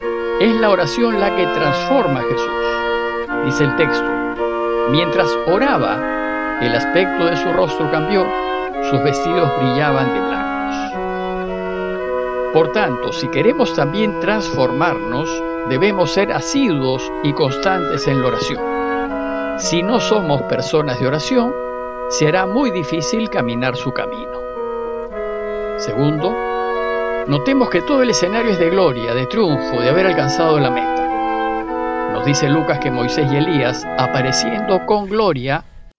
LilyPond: <<
  \new Staff \with { instrumentName = "flute" } { \time 4/4 \tempo 4 = 55 cis''4 f''4 d''4 ais'4 | d''4 dis''4 f''4 fis''4 | f''4 fis''4. e''16 dis''4~ dis''16 | gis''1~ |
gis''4 fis''8 e''8 dis''8 e''8 dis''4~ | dis''2. e''4 | fis''8 e''8 dis''2 e''8 fis''8 | g''4 fis''2 e''4 | }
  \new Staff \with { instrumentName = "oboe" } { \time 4/4 ais'4 c''4 ais'4 f'4 | ais'4. gis'4. ais'8 c''8 | cis''2 b'8 ais'8 b'4~ | b'1 |
e''8 dis''8 cis''8 b'8 ais'4 b'4~ | b'1 | cis''4 b'2 a'4 | b'8 c''8 a'8 c''8 b'8 a'8 gis'4 | }
  \new Staff \with { instrumentName = "clarinet" } { \time 4/4 f'2. d'4 | f'4 dis'4. f'8 fis'4 | gis'4 cis'4 fis'2 | e'2.~ e'8 fis'8 |
gis'4 cis'4 fis'2~ | fis'2. gis'4 | fis'2. e'4~ | e'2 dis'4 b4 | }
  \new Staff \with { instrumentName = "bassoon" } { \time 4/4 ais4 a8 f8 ais4 ais,4 | ais4 c'4 cis'4 dis'4 | cis'8 b8 ais8 gis8 fis4 b4 | e2 e'4. dis'8 |
cis'8 b8 ais8 gis8 fis4 b4~ | b2~ b8 ais8 gis4 | ais4 b2 c'4 | b8 a8 b4 b,4 e4 | }
>>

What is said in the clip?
Es la oración la que transforma a Jesús. Dice el texto, mientras oraba, el aspecto de su rostro cambió, sus vestidos brillaban de blancos. Por tanto, si queremos también transformarnos, debemos ser asiduos y constantes en la oración. Si no somos personas de oración, será muy difícil caminar su camino. Segundo, Notemos que todo el escenario es de gloria, de triunfo, de haber alcanzado la meta. Nos dice Lucas que Moisés y Elías, apareciendo con gloria,